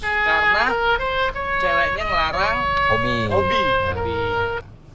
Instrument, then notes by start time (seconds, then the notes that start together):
oboe
0.02 G#4
0.67 A#4
0.98 C5
1.34 C#5
1.99 D#5
2.32 C#5
3.29 C5
3.95 A#4